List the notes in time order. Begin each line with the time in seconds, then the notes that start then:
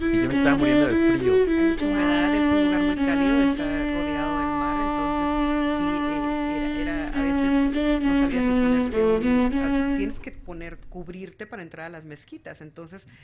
0.00 E4
0.31 C#4
0.58 D4
0.90 E4
1.20 F#4
1.47 E4
1.79 D4
2.96 C#4
3.56 D4
7.13 C#4
7.73 D4
8.01 C#4
8.31 B3
8.92 A3
9.21 B3
9.51 C#4